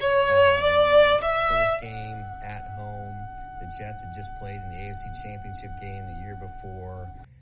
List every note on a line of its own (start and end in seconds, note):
0.00 0.60 C#5
0.60 1.21 D5
1.21 1.82 E5
1.82 7.25 F#5